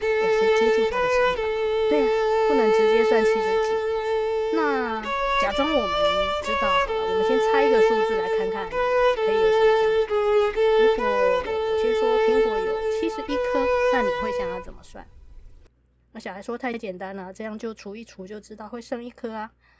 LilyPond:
\new Staff \with { instrumentName = "violin" } { \time 4/4 \tempo 4 = 131 a'2 b'4 a'4~ | a'1~ | a'2. cis''4 | d''2 cis''4 a'4~ |
a'2. b'4 | a'2 gis'4 a'4 | b'4 a'2.~ | a'4 b'2. | }